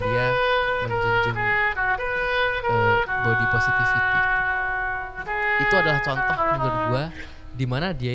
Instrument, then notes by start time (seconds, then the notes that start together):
oboe
0.00 B4
0.89 A#4
1.34 G#4
1.75 F#4
1.98 B4
2.62 A#4
3.06 F#4
5.26 G#4
6.15 F#4
6.36 E4
6.57 D#4